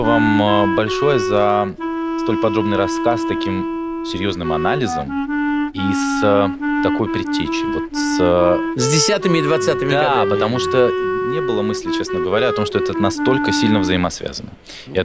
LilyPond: \new Staff \with { instrumentName = "clarinet" } { \time 4/4 \tempo 4 = 137 d'4 e'4 fis'2 | e'1~ | e'2 fis'4 b8 cis'8 | d'4 cis'2 d'4 |
e'8 d'8 e'4 d'4 e'4 | a'4 fis'2 g'4 | fis'2. e'8 fis'8 | gis'4 fis'8 e'8 d'2 | }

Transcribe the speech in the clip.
вам э, большое за столь подробный рассказ с таким серьезным анализом и с э, такой предтечей. Вот с... с десятыми и двадцатыми да, годами. потому что не было мысли, честно говоря, о том, что это настолько сильно взаимосвязано. И о